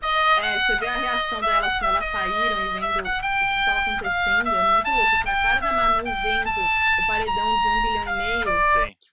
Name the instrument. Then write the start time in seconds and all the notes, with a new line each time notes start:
oboe
0.02 D#5
0.42 F#5
0.81 D#5
1.41 E5
1.61 F#5
1.81 E5
2.00 D#5
2.81 E5
3.04 F#5
3.22 G5
4.03 F5
4.44 E5
4.84 A5
5.25 G5
5.61 E5
6.05 G5
6.45 A5
7.26 A#5
8.06 F5
8.45 D5